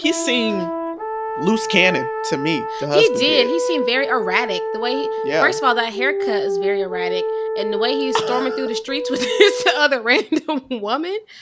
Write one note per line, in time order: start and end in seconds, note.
0.02 0.97 E4
0.97 2.94 A4
2.95 3.93 B4
3.93 5.89 A4
5.92 6.88 G4
6.88 8.84 A4
8.87 9.85 B4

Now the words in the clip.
he seemed loose cannon to me. He husband did. He seemed very erratic. The way he, yeah, first of all, that haircut is very erratic, and the way he's storming through the streets with this other random woman,